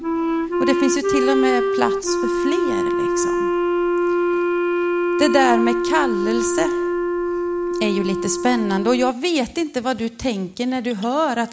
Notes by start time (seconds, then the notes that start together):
0.00 E4
0.48 F4
1.00 G4
2.02 F4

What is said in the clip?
Och det finns ju till och med plats för fler liksom. Det där med kallelse är ju lite spännande och jag vet inte vad du tänker när du hör att